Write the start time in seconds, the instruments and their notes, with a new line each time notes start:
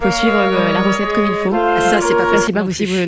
0.00 bassoon A#3, clarinet A#4, oboe C#5, flute F5
0.24 bassoon G#3
0.50 bassoon G3, flute D#5
0.99 bassoon G#3, clarinet G#4
1.49 bassoon A3, clarinet F4, oboe C5, flute F5
2.00 bassoon A#3, oboe A#4, flute C#5